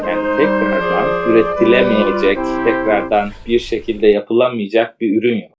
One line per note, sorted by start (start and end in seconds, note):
0.00 0.39 G#3
0.00 0.78 D#4
0.00 1.55 C5
0.00 0.78 C5
0.40 0.77 G3
0.77 1.55 F3
0.77 1.56 G#4
0.77 2.34 D5
1.55 2.33 G3
1.55 1.95 G4
1.55 2.33 B4
1.95 2.33 F4
2.33 3.11 C3
2.33 3.11 E4
2.33 3.13 G4
2.33 3.12 C5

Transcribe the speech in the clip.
Yani tekrardan üretilemeyecek, tekrardan bir şekilde yapılamayacak bir ürün yok.